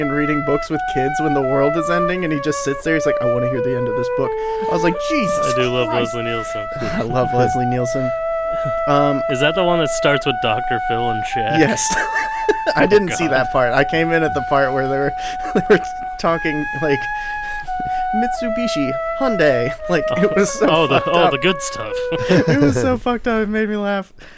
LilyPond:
\new Staff \with { instrumentName = "flute" } { \time 4/4 \tempo 4 = 85 e''4 fis''4 e''8 d''8 cis''4 | d''4 b'4 a'4 d''4 | e''2 fis''4 e''4~ | e''2~ e''8 fis''4. |
g''8 a''2 fis''4.~ | fis''2. gis''4~ | gis''4 fis''4 e''2 | dis''4 cis''2 b'4 | }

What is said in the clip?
and reading books with kids when the world is ending and he just sits there he's like I want to hear the end of this book. I was like Jesus. I do love Leslie Nielsen. I love Leslie Nielsen. Um Is that the one that starts with Dr. Phil and Shaq? yes. I didn't see that part. I came in at the part where they were they were talking like Mitsubishi, Hyundai. Like it was so oh, the oh up. the good stuff. it was so fucked up. It made me laugh.